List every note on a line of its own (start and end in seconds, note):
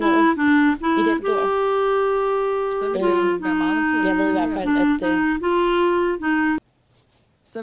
0.00 0.35 E4
0.35 0.75 D4
0.80 1.20 E4
1.21 2.99 G4
2.99 3.39 F4
3.39 4.59 D#4
4.62 4.99 D4
4.99 5.39 D#4
5.40 6.18 F4
6.18 6.58 D#4